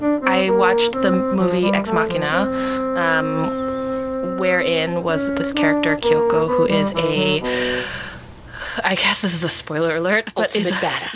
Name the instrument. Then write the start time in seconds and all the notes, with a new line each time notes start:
bassoon
0.00 D4
0.20 C4
0.46 A#3
0.91 C4
1.37 F3
1.61 G3
1.85 A3
2.07 F3
2.29 C4
5.07 C#4
5.53 D4
6.01 A#3
6.45 B3
6.68 G3
6.93 E3
7.14 F#3
7.39 B2